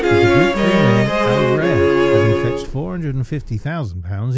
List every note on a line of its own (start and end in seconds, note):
0.00 0.54 C#4
0.00 0.53 F4
0.00 0.27 G#4
0.00 0.55 F5
0.27 1.06 C#5
0.54 1.05 G3
0.54 1.06 A#4
0.54 1.61 D#5
1.05 1.58 G#3
1.05 1.32 G#4
1.05 1.59 C5
1.35 1.61 F#4
1.59 2.65 C#3
1.59 2.66 F4
1.59 2.65 G#4
1.59 2.66 C#5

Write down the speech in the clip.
with the Group 3 winning Al Rea having fetched £450,000